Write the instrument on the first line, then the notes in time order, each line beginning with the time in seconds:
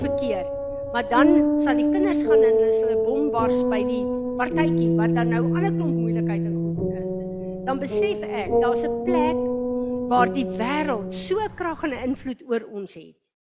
tuba
0.00 C#4
1.13 D4
2.24 A3
3.38 B3
4.50 E3
6.78 F#3
7.89 G#3
8.49 A#3
9.05 B3
10.16 F#3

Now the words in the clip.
verkeerd. Maar dan sal die kinders gaan en hulle sal 'n bombars by die partytjie wat dan nou ander klomp moeilikheid en goed uh, dan besef ek daar's 'n plek waar die wêreld so krag en invloed oor ons het